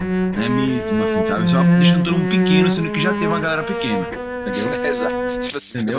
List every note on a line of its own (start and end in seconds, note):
0.00 0.33 F#3
0.35 0.68 G#3
0.68 1.36 A3
1.36 2.05 F3
2.08 2.76 F#3
2.76 3.43 G#3
3.43 4.12 A#3
4.14 5.50 B3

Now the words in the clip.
Né? Mesmo, assim, sabe? Só deixando todo mundo pequeno, sendo que já teve uma galera pequena. Entendeu? Exato. Tipo assim, Entendeu?